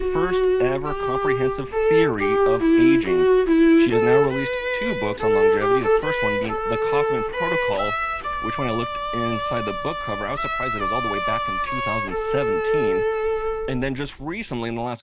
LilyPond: \new Staff \with { instrumentName = "viola" } { \time 4/4 \tempo 4 = 139 fis'2 g'2 | a'4 g'4 e'4 fis'4 | e'4 a'4 b'2 | a'4 g'8 a'8 b'4 a'4~ |
a'4 b'4 e''4 d''4~ | d''1 | e''4 d''2 cis''4 | a'1 | }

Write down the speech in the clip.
first ever comprehensive theory of aging. She has now released two books on longevity, the first one being The Kaufmann Protocol, which, when I looked inside the book cover, I was surprised that it was all the way back in 2017. And then just recently, in the last